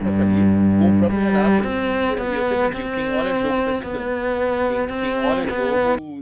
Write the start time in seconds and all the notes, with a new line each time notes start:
0.00 G2
1.09 G3
1.63 C4
2.17 B3
2.72 C4
3.82 B3
4.88 C4
5.49 B3